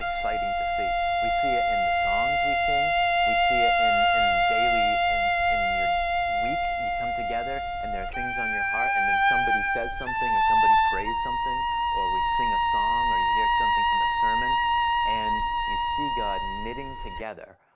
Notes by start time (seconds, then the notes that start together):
0.00 F5
8.12 G5
10.06 A5
11.04 A#5